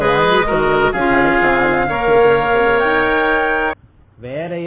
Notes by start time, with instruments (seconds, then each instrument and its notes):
0.00 bassoon G#3, clarinet G#4, oboe B4, flute D#5
0.46 clarinet F#4, oboe A#4
0.91 bassoon C#4, oboe G#4, flute F5
0.98 clarinet F4
1.41 bassoon C4
1.88 bassoon A#3, clarinet A#4, oboe C#5
2.79 bassoon D#4, flute G5